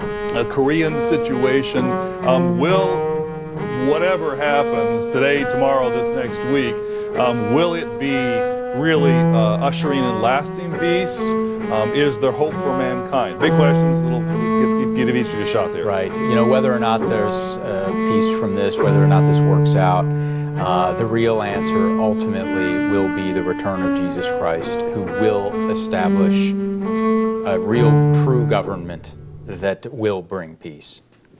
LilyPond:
\new Staff \with { instrumentName = "double bass" } { \time 4/4 \tempo 4 = 67 gis4 ais8 gis8 fis8 f8 dis4 | gis4 ais4 b8 ais8 gis4 | ais4 b4 e4 fis4 | b8 a8 gis4 fis4 e4 |
a4 gis4 a4 fis4 | a4 d2 fis4 | a4 d'4. cis'8 b8 ais8 | b8 a8 g4 a4 d4 | }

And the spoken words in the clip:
a Korean situation? Um, will whatever happens today, tomorrow, this next week, um, will it be really uh, ushering in lasting peace? Um, is there hope for mankind? Big questions. Little, give, give each of you a shot there. Right. You know, whether or not there's uh, peace from this, whether or not this works out, uh, the real answer ultimately will be the return of Jesus Christ, who will establish a real, true government that will bring peace.